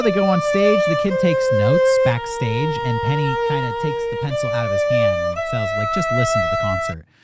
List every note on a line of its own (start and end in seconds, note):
0.00 1.07 D5
1.09 2.14 C5
2.14 4.28 A#4
4.30 5.35 D5
5.35 6.94 E5